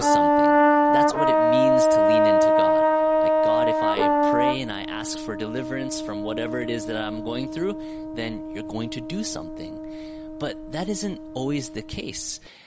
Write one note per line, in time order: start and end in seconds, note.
0.00 1.13 D4
1.14 3.97 D#4
3.99 4.55 D4
4.55 12.47 D#4